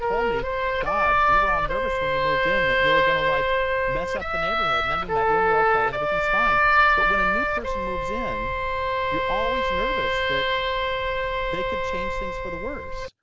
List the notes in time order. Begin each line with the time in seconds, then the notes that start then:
0.00 A#4
0.43 C5
0.84 D5
1.68 C5
4.19 E5
5.08 A4
5.92 D5
7.63 C5